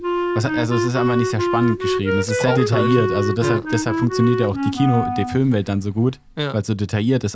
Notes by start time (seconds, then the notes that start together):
0.00 F4
0.43 D#4
0.67 F4
0.91 F#4
1.35 F4
1.77 F#4
2.03 A#4
2.27 B4
2.47 A#4
2.57 G#4
2.70 F#4
3.38 F4
3.61 D#4
3.84 E4
4.06 F#4
4.50 C#4
4.73 B3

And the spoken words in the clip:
was, also es ist einfach nicht sehr spannend geschrieben. Es ist sehr halt. detailliert. Also deshalb, Ja. deshalb funktioniert ja auch die Kino, die Filmwelt dann so gut, weil so detailliert ist